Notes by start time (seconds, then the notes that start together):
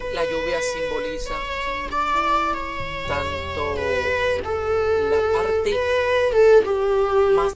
0.00 B4
1.26 C#5
1.91 D5
2.54 C#5
3.76 B4
4.44 A4
5.71 B4
6.32 A4
6.65 G4